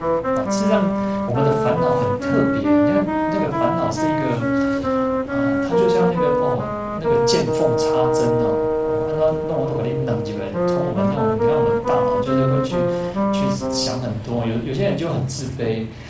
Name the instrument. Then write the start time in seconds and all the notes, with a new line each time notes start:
bassoon
0.00 E3
0.22 C4
0.44 G3
1.33 A3
1.74 B3
2.19 C#4
2.62 D4
3.06 D#4
3.50 E4
3.94 D#4
4.38 C#4
4.82 C4
5.26 C#4
5.69 A#3
6.14 B3
6.57 G#3
7.03 A#3
7.43 D#3
10.52 F3
10.94 G3
11.15 A3
11.37 A#3
11.82 B3
12.24 C4
12.70 F3
13.13 G3
13.57 C3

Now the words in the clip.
啊。事实上我们的烦恼很特别，你看那个烦恼是一个。啊，它就像那个哦，那个见缝插针哦，我按照弄我都把你弄起来。从我们那种，你看我们大脑就是会去去想很多。有有些人就很自卑，